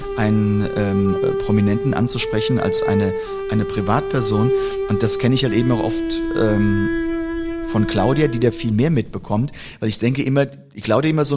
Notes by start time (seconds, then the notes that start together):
0.00 G4
2.18 A4
3.25 G4
5.44 E4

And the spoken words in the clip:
einen ähm, Prominenten anzusprechen als eine, eine Privatperson. Und das kenne ich halt eben auch oft ähm, von Claudia, die da viel mehr mitbekommt, weil ich denke immer, ich Claudia immer so